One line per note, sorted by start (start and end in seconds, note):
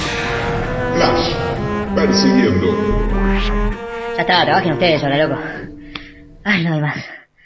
0.00 0.62 A#3
0.65 1.25 B3
1.25 1.56 A#3
1.57 1.87 G#3
1.87 2.48 G3
2.48 3.10 G#3
3.10 3.41 G3
3.41 3.72 G#3
3.73 4.33 A#3
4.33 4.95 A#2
4.95 5.57 D#3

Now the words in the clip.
Flash, persiguiendo. Ya está, trabajen ustedes ahora, loco. Ay, no hay más.